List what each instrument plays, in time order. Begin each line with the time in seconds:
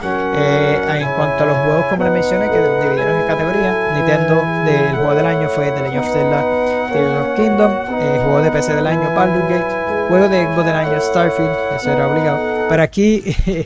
0.00 tuba F#3, trombone C#4, horn A#4, trumpet F#5
0.99 tuba C#3, trombone E4, horn C#5, trumpet G#5
1.96 tuba B3, trombone D#4, horn B4, trumpet F#5
2.49 tuba A3
2.96 tuba G#3, trombone E4, trumpet G#5
3.47 tuba F#3, horn A4
3.95 tuba E3, horn B4
4.44 horn G#4
4.92 tuba A3, horn C#5, trumpet F#5
5.91 tuba B3, trombone D#4, horn B4
6.88 tuba A#3, trombone C#4, horn C#5
7.38 trombone F#4
7.87 tuba B3, trombone D#4, horn B4
8.85 tuba E3, trombone E4, trumpet G#5
9.36 tuba F#3
9.87 tuba G#3
10.34 horn C#5
10.59 horn D#5
10.82 tuba A3, horn C#5, trumpet F#5
11.82 tuba B3, trombone D#4, horn B4
12.33 horn A4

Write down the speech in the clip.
Eh, en cuanto a los juegos, como les mencioné, que los dividieron en categorías, Nintendo del juego del año fue The Legend of Zelda Tears of Kingdom, eh, juego de PC del año Baldur's Gate, juego de Xbox del año Starfield, eso era obligado. Pero aquí,